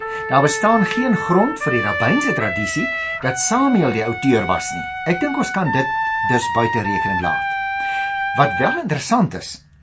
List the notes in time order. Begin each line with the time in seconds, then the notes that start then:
0.00 A4
1.60 D5
2.39 E5
3.23 F#5
5.63 A5
6.41 A#5
6.83 A5
7.22 G5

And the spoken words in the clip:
Daar bestaan geen grond vir die rabbynse tradisie dat Samuel die outeur was nie. Ek dink ons kan dit dus buite rekening laat. Wat wel interessant is,